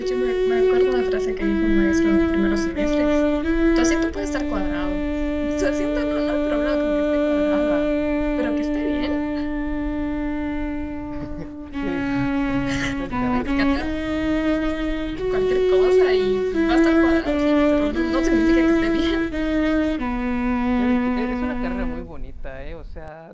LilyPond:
\new Staff \with { instrumentName = "viola" } { \time 4/4 \tempo 4 = 87 fis'2 e'2 | d'4 e'4 d'2~ | d'1~ | d'1~ |
d'4 cis'2 b8 cis'8 | dis'2 fis'2 | e'4 d'4 e'2 | dis'4 b2. | }